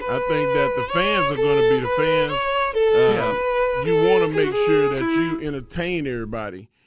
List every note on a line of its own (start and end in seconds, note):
0.00 0.88 B4
0.88 1.34 C#5
1.36 1.82 A4
1.83 2.28 B4
2.28 2.73 C#5
2.73 3.18 A4
3.18 3.85 B4
3.85 4.30 A4
4.33 4.43 G#4
4.43 4.51 F#4
4.51 4.97 G#4
4.99 5.45 E4